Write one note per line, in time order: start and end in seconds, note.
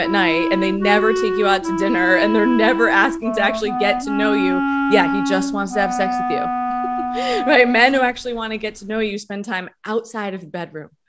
0.00 0.78 E4
0.78 1.59 F#4
1.60 3.20 E4
3.20 3.61 A3
3.63 4.02 B3
4.02 5.64 C#4
5.68 8.11 B3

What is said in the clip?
at night and they never take you out to dinner and they're never asking to actually get to know you, yeah, he just wants to have sex with you. right? Men who actually want to get to know you spend time outside of the bedroom